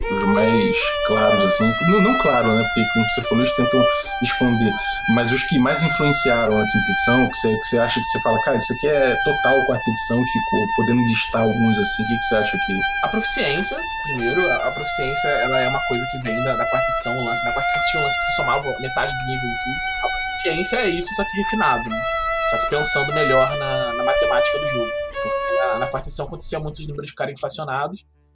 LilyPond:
\new Staff \with { instrumentName = "violin" } { \time 4/4 \tempo 4 = 74 ais'4 d''4 e''4 f''4 | d''4 g''2 f''4 | g''4 a''2 g''4 | a''2 g''2~ |
g''4 a''8 g''8 f''2 | e''4 f''2 fis''4~ | fis''2 a''4 e''4 | fis''8 e''8 d''2 cis''4 | }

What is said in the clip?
os mais claros, assim? Não, não claro, né? Porque, como você falou, eles tentam esconder. Mas os que mais influenciaram a quinta edição, que você, que você acha que você fala, cara, isso aqui é total quarta edição e ficou, podendo listar alguns, assim, o que, que você acha que... A proficiência, primeiro, a, proficiência, ela é uma coisa que vem da, da quarta edição, o lance. Na quarta edição um lance que você somava metade do nível em tudo. A proficiência é isso, só que refinado, né? Só que pensando melhor na, na matemática do jogo. Porque na, na quarta edição acontecia muitos números ficarem inflacionados.